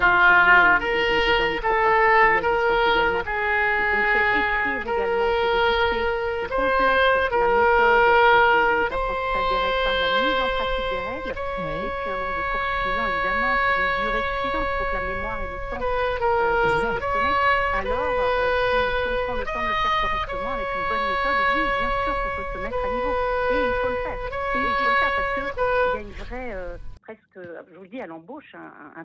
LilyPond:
\new Staff \with { instrumentName = "oboe" } { \time 4/4 \tempo 4 = 74 f'4 ais'4 a'4 ais'4 | gis'2 ais'2 | c''4 ais'2 c''4~ | c''2 cis''2~ |
cis''2.~ cis''8 b'8 | ais'4 cis''4 b'2 | dis''4 cis''2. | b'2 cis''4. b'8 | }